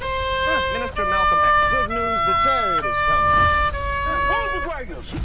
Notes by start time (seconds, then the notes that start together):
0.00 C5
0.95 D5
1.89 E5
2.82 D5
3.72 C#5